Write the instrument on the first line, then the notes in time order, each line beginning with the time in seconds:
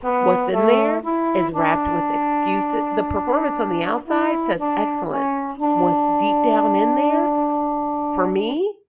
saxophone
0.02 B3
0.51 A3
1.02 E4
1.50 D4
4.04 E4
4.56 D4
5.07 C#4
5.56 D4